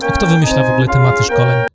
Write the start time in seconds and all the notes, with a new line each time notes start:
0.00 A#3 C#4 A#4 G5
0.40 C4 D#4 C5 G#5
0.86 C#4 F4 G#4 F5
1.28 A#3 A#4 C#5 G5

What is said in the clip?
A kto wymyśla w ogóle tematy szkoleń?